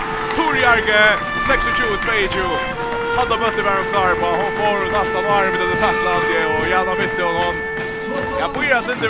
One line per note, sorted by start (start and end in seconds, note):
0.00 1.10 A4
1.10 2.21 D5
2.22 2.75 C5
2.75 3.30 A#4
3.32 8.87 A4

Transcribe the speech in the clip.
Tori Arge, 26-22. Hade bötte var hon klar på. Hon får nästan arm i den tacklandet och gärna bytte hon. Ja, Pura sänder